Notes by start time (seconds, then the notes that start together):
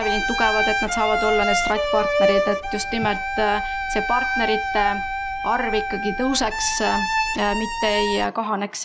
0.00 G5
0.87 F5
1.75 D5
2.62 G5
6.50 A5
7.38 A#5